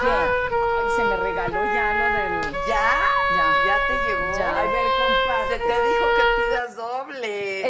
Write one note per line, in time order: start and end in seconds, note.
0.00 0.50 B4
0.50 1.51 A#4
1.51 2.52 G#4
2.52 4.54 C#5
4.54 5.56 C5
5.59 6.60 A#4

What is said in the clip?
oye, Ay, se me regaló ya lo del. ¿Ya? Ya. ¿Ya te llegó? Ya. Ay, ver, comparte. Se te dijo que pidas doble.